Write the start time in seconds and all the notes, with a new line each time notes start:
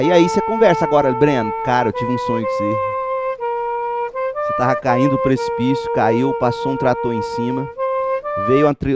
0.00 A4
1.92 B4
2.40 C5
3.38 A#4
4.12 C5
4.33 D5
4.85 C5
5.34 A#4
7.76 C5
8.21 D5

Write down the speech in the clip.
E aí você conversa agora, Breno. Cara, eu tive um sonho com você. Você estava caindo do precipício, caiu, passou um trator em cima veio uma